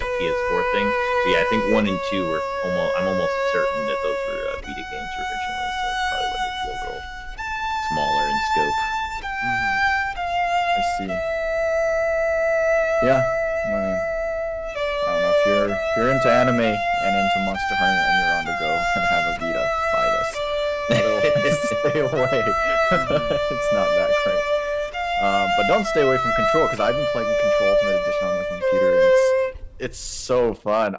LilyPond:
\new Staff \with { instrumentName = "violin" } { \time 4/4 \tempo 4 = 65 b'2 cis''2~ | cis''4 fis''2. | a''2 g''4 f''4 | e''1 |
d''4 e''4 f''4 g''4 | f''4 e''4 d''2 | e''4 d''2 f''4 | e''4 d''2 c''4 | }